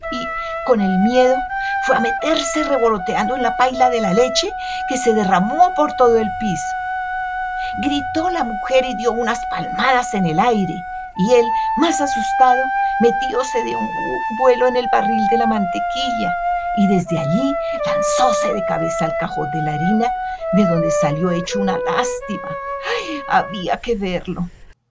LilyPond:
\new Staff \with { instrumentName = "flute" } { \time 4/4 \tempo 4 = 81 e''4 fis''4 g''4 e''4 | fis''4 e''4 fis''2~ | fis''1~ | fis''2. a''4 |
g''2 a''2 | g''4 f''2 e''4 | d''4 e''4 fis''4. e''8 | d''8 cis''8 b'4 cis''2 | }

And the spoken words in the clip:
y, con el miedo, fue a meterse revoloteando en la paila de la leche que se derramó por todo el piso. Gritó la mujer y dio unas palmadas en el aire, y él, más asustado, metióse de un vuelo en el barril de la mantequilla, y desde allí lanzóse de cabeza al cajón de la harina, de donde salió hecho una lástima. había que verlo.